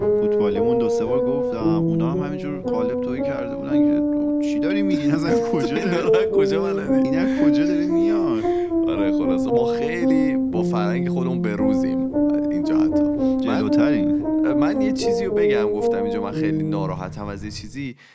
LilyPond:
\new Staff \with { instrumentName = "tuba" } { \time 4/4 \tempo 4 = 114 gis4 ais4 b4 e4 | fis4 b4 cis'4 d'4~ | d'2 ais4. a8 | g4 c'4 d'4 e'4 |
f'8 e'8 d'8 c'8 ais4 c'4 | f2 c'4 d'4 | dis'8 d'8 c'4 d'4 dis'8 d'8 | c'8 ais8 gis4 ais4 dis4 | }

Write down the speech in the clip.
فوتبالیمون دو سه بار گفتم. اونا هم همینجور قالب تویی کرده بودن که چی داری میگین اصلا کجا داره؟ از کجا بلدی؟ این از کجا داره میاد؟ آره خلاصه. ما خیلی با فرهنگ خودمون بروزیم اینجا حتی. من- جلوترین من یه چیزی رو بگم گفتم اینجا من خیلی ناراحتم از یه چیزی.